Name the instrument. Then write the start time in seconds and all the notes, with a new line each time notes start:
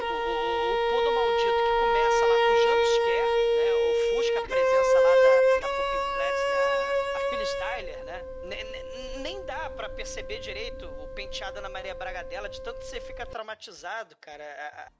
violin
0.00 A#4
4.49 C5
5.61 C#5
7.80 C5